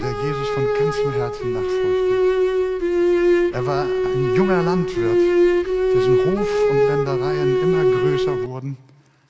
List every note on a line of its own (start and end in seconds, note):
0.00 1.40 G#4
1.40 2.80 F#4
2.80 3.51 F4
3.54 4.93 F#4
4.93 5.64 F4
5.65 6.35 F#4
6.36 7.06 G#4
7.06 8.46 F#4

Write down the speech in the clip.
der Jesus von ganzem Herzen nachfolgte. Er war ein junger Landwirt, dessen Hof und Ländereien immer größer wurden